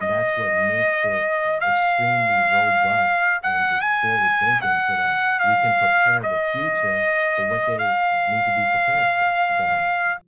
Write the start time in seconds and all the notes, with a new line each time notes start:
0.00 D#5
1.60 F5
3.43 F#5
3.80 G#5
4.61 F#5
5.39 F5
6.22 D#5
7.78 F5